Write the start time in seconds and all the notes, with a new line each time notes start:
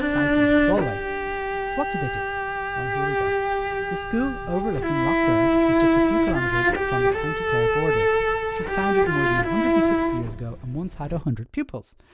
0.00 D4
0.80 G4
4.83 E4
6.34 F4
6.75 G4
7.12 A4
8.67 G4
9.06 F4
9.43 E4